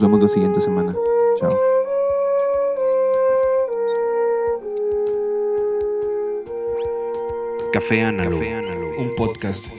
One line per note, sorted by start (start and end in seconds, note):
0.00 0.92 G#4
0.93 1.39 A#4
1.39 1.85 C5
1.85 2.76 C#5
2.76 3.68 C5
3.68 4.60 A#4
4.61 6.46 G#4
6.46 9.23 A#4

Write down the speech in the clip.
vemos la siguiente semana. Chao. Café Análogo, un podcast